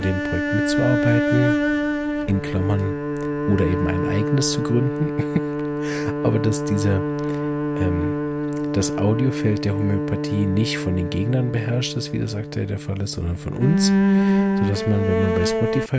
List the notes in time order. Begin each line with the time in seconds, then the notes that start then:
0.00 D4
2.29 D3
13.60 G3
14.73 A3